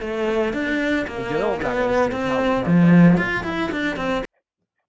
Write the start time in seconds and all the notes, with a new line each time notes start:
0.00 A3
0.53 D4
1.07 A#3
1.61 B3
2.11 C4
2.66 F3
3.17 F4
3.44 E4
3.71 D4
3.96 C4